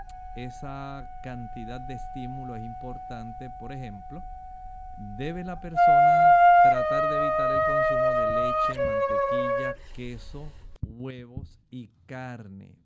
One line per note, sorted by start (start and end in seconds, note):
0.00 5.74 F#5
5.74 6.73 F5
6.73 8.73 D#5
8.76 9.76 C#5